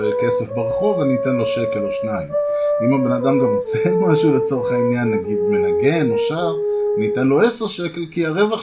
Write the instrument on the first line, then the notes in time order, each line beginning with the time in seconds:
horn
0.00 B4
0.47 C#5
2.29 D5
2.96 C#5
3.19 B4
3.64 A4
4.52 B4
5.02 A4
5.23 G#4
5.91 A#4
6.38 G#4